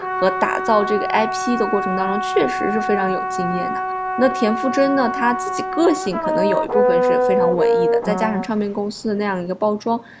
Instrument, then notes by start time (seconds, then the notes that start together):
trombone
0.00 F#4
6.12 E4
6.23 D#4
6.72 B3
7.56 A#3
8.05 F#3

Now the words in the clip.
和打造这个 IP 的过程当中，确实是非常有经验的。那田馥甄呢，她自己个性可能有一部分是非常文艺的，再加上唱片公司的那样一个包装。